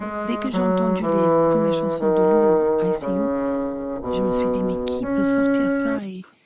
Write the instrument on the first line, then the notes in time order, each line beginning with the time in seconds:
bassoon
0.00 G#3
0.53 F#3
1.01 E3
1.99 D#3
3.00 C#3
4.01 B2
5.01 C#4